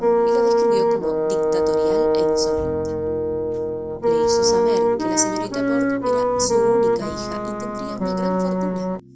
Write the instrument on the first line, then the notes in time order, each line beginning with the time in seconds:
bassoon
0.00 A#3
0.99 D#3
4.01 A#3
4.97 D#4
5.50 C#4
6.00 B3
6.48 A#3
7.00 G#3
7.99 F#3